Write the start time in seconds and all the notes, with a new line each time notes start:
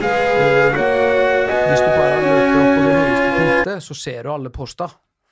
0.00 G#3 G#4 B4 F5
0.70 A#3 F#4 C#5 F#5
1.46 B3 D#5 G#5
2.19 C#4 C#5
2.93 F4
3.31 B4